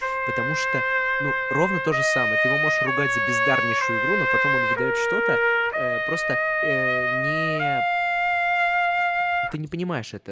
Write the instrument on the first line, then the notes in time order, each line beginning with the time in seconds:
trumpet
0.01 C5
1.90 D#5
2.86 C#5
3.81 C5
4.76 A#4
5.71 D#5
7.59 F5